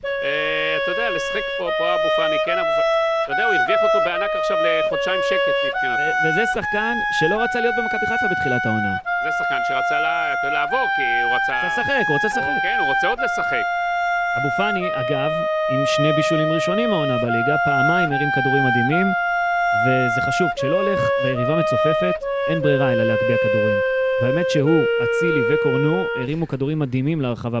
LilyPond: \new Staff \with { instrumentName = "clarinet" } { \time 4/4 \tempo 4 = 73 cis''2 dis''4 e''4 | fis''8 e''8 dis''4 cis''4 fis''4 | gis''4 fis''2 f''4~ | f''4 g''4 gis''4 g''4 |
f''2 dis''2~ | dis''4 f''4 g''4 f''4~ | f''4 cis''4 dis''4 cis''8 c''8~ | c''2 ais'2 | }